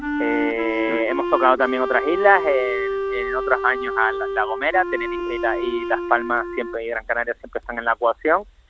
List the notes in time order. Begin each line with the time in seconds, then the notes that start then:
0.00 D4
0.55 E4
1.05 F4
1.56 G4
4.70 F4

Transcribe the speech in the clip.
Eh, mm. Hemos tocado también otras islas, en, en otros años a La, Gomera, Tenerife y, Las Palmas siempre y Gran Canaria siempre están en la ecuación.